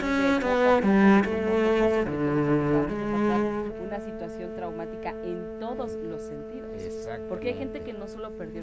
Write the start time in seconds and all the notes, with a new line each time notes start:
0.00 C#4
0.41 B3
0.82 G3
1.24 A3
2.07 D3
2.88 G#3
3.69 A3